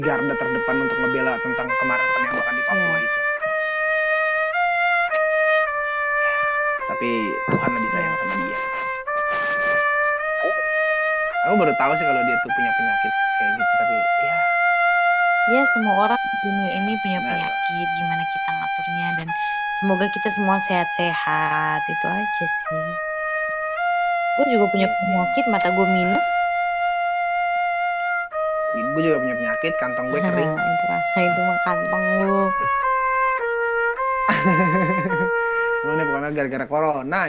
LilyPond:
\new Staff \with { instrumentName = "trumpet" } { \time 4/4 \tempo 4 = 53 ais'4. c''8 d''4 dis''4 | f''8 dis''8 d''4 c''2 | d''4 dis''4 f''4 g''4 | f''2 g''2~ |
g''4 gis''2. | dis''4 f''2.~ | f''4 dis''2 f''4 | dis''8 cis''8 c''8 ais'8 c''4 ais'4 | }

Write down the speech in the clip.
garda terdepan untuk ngebela tentang kemarin penembakan di Papua Iya. itu. Ya, tapi Tuhan lebih sayang Yes. sama dia. Aku baru tahu sih kalau dia tuh punya penyakit kayak gitu, tapi ya Ya, semua orang di dunia Ya, ini punya penyakit, gimana kita ngaturnya dan semoga kita semua sehat-sehat, itu aja sih. Gue juga punya Iya sih. penyakit, mata gue minus. gue juga punya penyakit, kantong gue kering. itu itu mah kantong lu. Emang ini bukan gara-gara corona